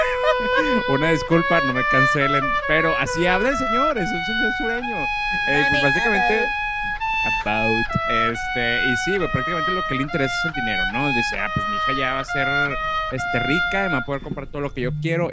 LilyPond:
\new Staff \with { instrumentName = "oboe" } { \time 4/4 \tempo 4 = 137 b'2. cis''4 | d''4 e''8 d''8 cis''4 b'4 | e''4 fis''2 gis''4~ | gis''1 |
a''4 gis''4 e''4 fis''4~ | fis''4 dis''2 f''4 | fis''4 gis''4 dis''2 | f''4 dis''4 f''2 | }